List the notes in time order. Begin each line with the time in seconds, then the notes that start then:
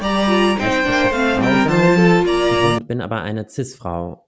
0.00 G3 G4 D5 A#5
0.27 F4
0.57 C4 D#4 C5 G5
0.83 A#3 D4
1.11 A3 C4 F5
1.38 G3 A#4 G5
1.67 F3 F4 C5 A5
1.96 A4
2.23 A#3 D5 A#5